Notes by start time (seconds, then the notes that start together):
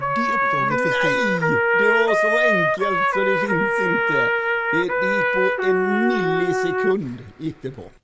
0.00 C#5
0.69 B4
1.41 A#4
2.07 D#5
2.80 C#5
3.12 B4
3.48 A#4
4.88 B4
5.58 F#4